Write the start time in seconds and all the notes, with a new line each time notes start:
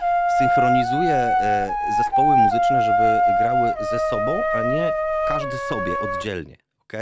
0.00 F5
0.82 F#5
1.67 G#5
2.11 G5
2.50 F5
3.75 D#5
5.40 C#5